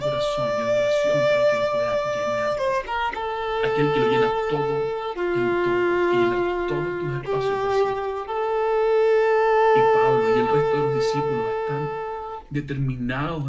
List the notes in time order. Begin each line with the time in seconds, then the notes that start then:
0.00 D5
2.57 C5
2.86 A#4
3.15 A4
5.15 F4
7.25 G4
8.26 A4